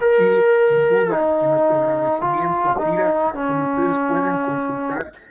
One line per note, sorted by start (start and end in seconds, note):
0.00 1.11 A#4
1.11 2.20 D#4
2.20 2.76 F4
2.78 3.33 D#4
3.33 5.00 C#4